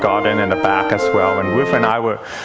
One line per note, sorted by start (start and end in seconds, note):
0.00 0.24 D#4
0.00 0.48 F4
0.00 0.95 A#4
0.00 0.49 F5
0.24 0.47 D4
0.47 0.95 D#4
0.47 0.71 D#4
0.47 0.94 G5
0.71 0.95 D4
0.94 1.43 A3
0.94 1.91 C4
0.94 1.43 C5
0.94 1.41 F5
1.41 1.90 F3
1.41 1.91 A4
1.41 1.88 D#5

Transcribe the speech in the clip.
garden in the back as well. And Ruth and I would